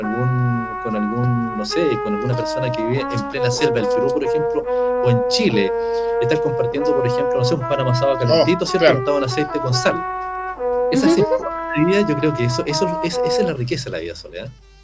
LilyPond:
\new Staff \with { instrumentName = "trombone" } { \time 4/4 \tempo 4 = 142 fis'1 | gis'4. dis'4. cis'4 | b8 ais8 b4 ais4 b4~ | b4 ais2. |
b2 e'2~ | e'8 fis'8 g'4 fis'8 e'8 fis'4~ | fis'4 b4 cis'8 dis'8 e'4~ | e'2 dis'4 b4 | }